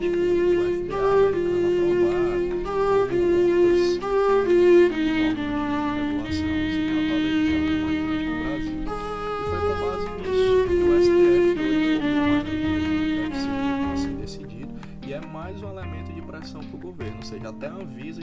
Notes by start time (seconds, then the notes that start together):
0.01 F4
0.90 G4
1.33 F4
2.64 G4
3.10 F4
4.01 G4
4.46 F4
4.90 D#4
5.35 D4
6.24 D#4
8.86 G#4
10.25 F#4
10.67 F4
11.56 D#4
12.00 D4
12.44 D#4
13.30 C#4